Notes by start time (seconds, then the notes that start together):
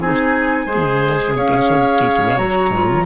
0.00 C4 D#4 G#4 G#5
0.65 G#3 G#4 C5
1.35 C#4 C#5 F5
2.36 F#3 F#4 A#5
2.73 F4